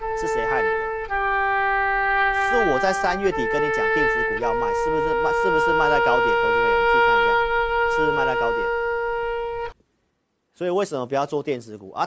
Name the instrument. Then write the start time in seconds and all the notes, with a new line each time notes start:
oboe
0.00 A4
1.08 G4
3.30 A4
4.40 A#4